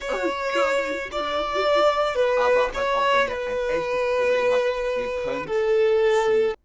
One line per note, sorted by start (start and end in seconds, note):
0.00 1.10 C#5
1.12 2.15 D5
2.15 2.69 B4
2.73 3.28 C#5
3.28 5.46 B4
5.46 6.55 A4